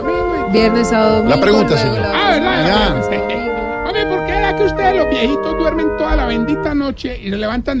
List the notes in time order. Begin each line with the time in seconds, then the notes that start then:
0.00 A3 F4 C5 F5
0.27 G3 A#4
0.50 F3 C4 A4
0.98 A#3 D4 A#4
1.22 C4 D#4
1.48 D4 F4
1.72 A#3 D4
1.97 D#4 G5
2.20 D4
2.46 C4 C5
2.71 A#3
2.93 G#3 F5
3.42 A#3 D4 A#4
3.92 D#3 D#4 G5
4.74 B3 G#4 D#5
5.24 G3 A#4 C#5
5.73 G#3 G#4 B4
6.22 D#3 A#4
6.48 G4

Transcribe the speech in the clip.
domingo y... Viernes, sábado, domingo. La pregunta, señor. la Ah, ¿verdad? semana, Ya. viernes, sábado, domingo. Hombre, ¿por qué era que ustedes los viejitos duermen toda la bendita noche y se levantan